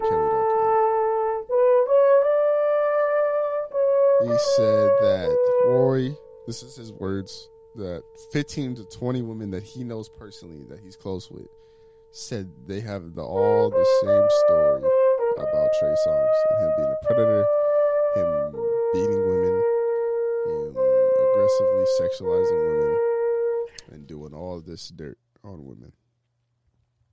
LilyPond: \new Staff \with { instrumentName = "horn" } { \time 4/4 \tempo 4 = 81 a'2 b'8 cis''8 d''4~ | d''4 cis''8. d''16 cis''4 b'4 | a'1~ | a'1~ |
a'2 ais'8 c''8 d''4 | c''8 ais'16 dis''2~ dis''16 d''4~ | d''4 ais'2. | c''2 ais'2 | }